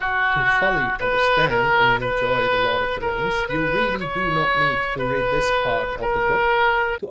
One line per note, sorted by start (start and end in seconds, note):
0.00 0.99 F#4
1.00 1.49 B4
1.49 1.99 A#4
2.00 3.00 B4
3.01 3.48 A#4
3.48 3.98 B4
4.00 4.98 C#5
4.98 5.98 B4
6.01 6.98 A#4